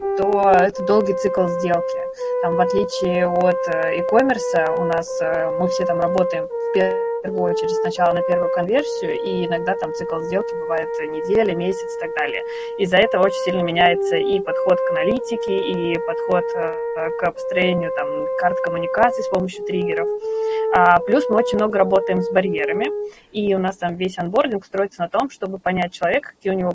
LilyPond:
\new Staff \with { instrumentName = "horn" } { \time 4/4 \tempo 4 = 83 g'4 c''2 b'4 | c''2 b'4 c''4~ | c''4 ais'4 a'4 c''4 | ais'1~ |
ais'2 c''4 g'4 | c''4 ais'2. | c''2. gis'4 | a'4 b'4 ais'4 gis'4 | }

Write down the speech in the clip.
то это долгий цикл сделки. Там, в отличие от э, e-commerce, у нас э, мы все там работаем в первую очередь сначала на первую конверсию, и иногда там цикл сделки бывает неделя, месяц и так далее. Из-за этого очень сильно меняется и подход к аналитике, и подход э, к построению там карт коммуникации с помощью триггеров. А, плюс мы очень много работаем с барьерами, и у нас там весь анбординг строится на том, чтобы понять человека, какие у него